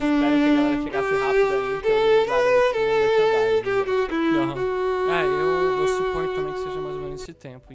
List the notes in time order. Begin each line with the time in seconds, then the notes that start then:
0.00 D4
0.92 G4
1.83 A4
2.27 B4
2.73 A4
3.63 G4
3.86 F#4
4.10 E4
4.55 F#4